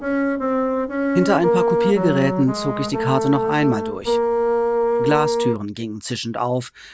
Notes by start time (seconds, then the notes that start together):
0.00 C#4
0.39 C4
0.88 C#4
1.42 A#3
1.94 F#3
2.46 G#3
2.92 A3
4.05 A#3